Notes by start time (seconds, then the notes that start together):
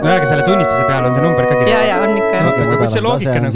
0.00 A#3 F#4 C#5 F#5
0.47 E5
0.96 B3 B4 D#5
1.90 C#4 E4 A4 E5
2.39 G#4